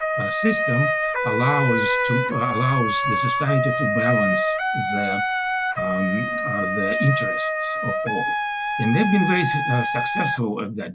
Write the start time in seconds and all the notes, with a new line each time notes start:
0.00 D#5
1.14 B4
2.30 C#5
3.47 D#5
4.58 F#5
5.75 D#5
8.06 G#5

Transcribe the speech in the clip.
uh, system allows to uh, allows the society to balance the um, uh, the interests of all. And they've been very uh, successful at that.